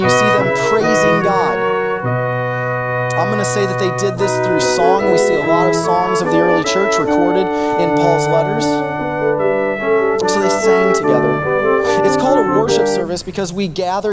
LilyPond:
<<
  \new Staff \with { instrumentName = "trumpet" } { \time 4/4 \tempo 4 = 147 dis''4 e''4 dis''4 cis''4~ | cis''4 dis''2.~ | dis''2~ dis''16 b'4.~ b'16~ | b'16 e''2 cis''4 d''8.~ |
d''16 e''4 fis''2~ fis''8.~ | fis''2. e''4~ | e''4 d''8 e''4. d''4~ | d''2 a'4 g'4 | }
  \new Staff \with { instrumentName = "horn" } { \time 4/4 b'4. ais'8 b'4 ais'4~ | ais'4 b'2.~ | b'2~ b'16 fis'4.~ fis'16~ | fis'16 e'8 fis'8 gis'4 a'4 gis'8.~ |
gis'16 a'2.~ a'8.~ | a'2 b'2 | a'4. b'8 a'8 g'8 fis'4 | g'2 fis'4 d'4 | }
  \new Staff \with { instrumentName = "trombone" } { \time 4/4 fis'4 e'4 fis'2~ | fis'1~ | fis'2~ fis'16 dis'4. cis'16~ | cis'16 b4 e'2 d'8.~ |
d'16 e'4 d'2~ d'8.~ | d'1 | cis'4 d'4 cis'4 a4 | b8 c'8 d'4. c'8 ais4 | }
  \new Staff \with { instrumentName = "tuba" } { \time 4/4 b,4 cis4 dis8 e8 fis4~ | fis4 b,2.~ | b,2.~ b,16 b8 a16~ | a16 gis4 e4 a4 b8.~ |
b16 cis'4 d'2 d8.~ | d4 d'8 cis'8 b8 a8 g4 | a8 g8 fis8 g8 a4 d4 | g8 a8 ais8 c'8 d'8 d8 g4 | }
>>